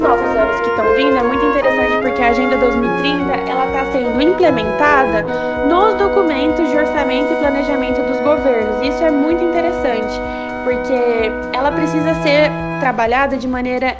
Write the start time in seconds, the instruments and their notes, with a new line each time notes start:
0.00 tuba A#3, trombone C#4, horn F4, trumpet A#4
0.18 tuba C4, trombone D#4
0.37 tuba C#4, trombone F4, horn A#4
0.59 tuba A#3
0.80 tuba A3, horn C5, trumpet C5
1.18 tuba A#3, horn A#4, trumpet C#5
1.61 tuba C4, trombone D#4, horn G#4, trumpet D#5
2.01 tuba C#4, trombone C#4, trumpet F5
2.82 tuba F3, trumpet G#5
3.19 tuba F#3, horn A#4, trumpet F#5
4.02 tuba B3, trombone D#4, horn B4
4.43 tuba E3, trombone E4, trumpet G#5
4.63 tuba F#3
4.84 tuba G#3
5.03 tuba E3
5.24 tuba B3, trombone D#4, trumpet F#5
11.68 tuba E3, trombone E4, trumpet G#5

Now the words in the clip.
novos anos que estão vindo é muito interessante porque a Agenda 2030 ela está sendo implementada nos documentos de orçamento e planejamento dos governos. Isso é muito interessante porque ela precisa ser trabalhada de maneira